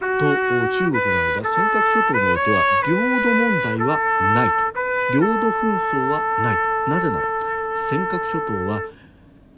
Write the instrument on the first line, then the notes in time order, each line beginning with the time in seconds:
trumpet
0.01 F#4
0.93 B4
1.43 A4
2.13 B4
2.35 C#5
2.82 B4
3.79 A4
4.75 B4
5.20 A4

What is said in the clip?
と中国の間尖閣諸島においては領土問題はないと。領土紛争はないと。なぜなら尖閣諸島は